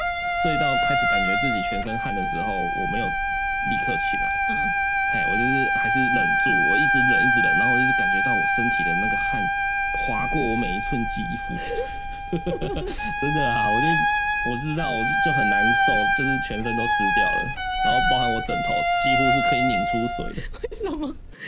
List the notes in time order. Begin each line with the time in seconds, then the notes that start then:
0.00 F5
1.86 G5
12.97 G#5
14.77 G5
16.64 G#5
17.56 F#5
18.47 F5